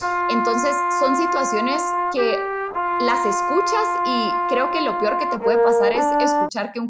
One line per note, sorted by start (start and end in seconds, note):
0.01 2.16 F4
2.16 2.70 G4
2.74 5.40 F4
5.40 5.94 A#3
5.96 6.49 D4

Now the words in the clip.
Entonces, son situaciones que las escuchas y creo que lo peor que te puede pasar es escuchar que un